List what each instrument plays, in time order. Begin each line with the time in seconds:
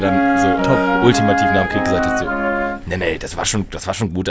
0.00 clarinet C#4, bassoon C#4, oboe G#4, flute F5
0.57 bassoon F#3, oboe A#4, flute D#5
0.86 flute F5
0.95 flute F#5
1.10 bassoon G#3, oboe G#4, flute F5
1.70 bassoon G#2, clarinet C4, flute D#5
1.97 oboe F#4
2.22 bassoon C#3, clarinet G#3, oboe F4, flute C#5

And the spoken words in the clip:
dann so Top. ultimativ nach dem Krieg gesagt hat, so, nee, nee, das war schon, das war schon gut.